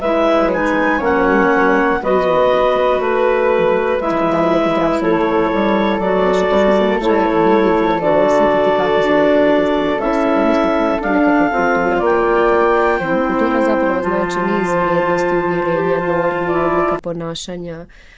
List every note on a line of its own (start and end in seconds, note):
0.00 1.00 G#3
0.00 0.53 E4
0.00 0.98 B4
0.00 0.50 E5
0.53 1.00 D#4
0.53 1.02 G#5
0.98 2.00 A#3
0.98 2.00 C#4
0.98 1.98 C#5
0.98 2.03 F#5
2.02 2.99 B3
2.02 4.01 F#4
2.02 5.03 B4
2.02 3.01 D#5
2.99 3.99 A3
2.99 4.00 B4
4.00 5.00 G#3
4.00 6.01 E4
4.00 5.00 E5
5.01 5.51 A3
5.01 11.98 A4
5.01 5.99 C#5
5.53 5.99 G3
5.99 6.49 F#3
5.99 7.00 F#4
5.99 6.99 D5
6.49 6.99 G3
6.99 7.99 A3
6.99 8.00 E4
6.99 8.01 C#5
8.00 9.00 D3
8.00 10.01 F#4
8.00 10.00 D5
9.03 9.98 D4
9.98 10.98 C#4
9.98 10.99 E4
9.98 11.00 E5
10.99 11.49 D4
10.99 11.51 D4
10.99 12.02 F5
11.52 12.01 C4
11.52 13.03 F4
11.98 13.01 A#3
11.98 12.98 D5
12.05 14.01 G5
12.98 14.01 C4
12.98 14.01 E4
12.98 16.47 C5
14.01 16.01 F3
14.01 15.74 F4
14.01 16.99 A5
15.74 15.99 G4
15.99 16.99 F4
15.99 16.51 F4
16.47 16.99 E4
16.47 16.97 D5